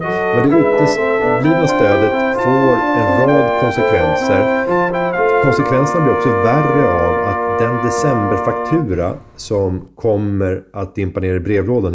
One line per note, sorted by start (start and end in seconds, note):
0.00 0.51 F#3
0.00 0.49 F#4
0.00 0.50 A4
0.00 0.47 D#5
0.49 0.94 G#3
0.49 0.72 E4
0.49 0.96 B4
0.49 1.44 E5
0.75 0.96 D4
0.94 1.17 A3
0.94 1.20 C4
0.94 1.43 A4
1.20 1.42 B3
1.20 1.41 D4
1.41 1.66 C4
1.41 1.64 E4
1.41 2.82 C5
1.41 2.37 G5
1.66 1.89 D4
1.66 1.90 F4
1.89 2.11 E4
1.89 2.13 G4
2.11 2.34 C4
2.11 2.34 E4
2.34 3.73 F4
2.34 2.60 F4
2.34 3.27 A5
2.60 2.80 E4
2.80 3.03 D4
2.80 3.76 D5
3.06 3.29 C4
3.27 3.76 A#3
3.27 4.67 G5
3.74 3.97 A3
3.74 3.97 E4
3.74 5.61 C5
3.97 4.19 A#3
3.97 4.20 D4
4.19 4.65 C4
4.19 4.66 E4
4.66 5.13 F3
4.66 4.90 F4
4.66 4.92 A5
4.91 5.15 E4
4.91 5.12 G5
5.12 5.62 A3
5.12 8.87 F4
5.12 5.58 F5
5.58 8.88 A#3
5.58 8.87 A#4
5.58 8.84 D5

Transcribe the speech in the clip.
Men det uteblivna stödet får en rad konsekvenser. Konsekvenserna blir också värre av att den decemberfaktura som kommer att dimpa ner i brevlådan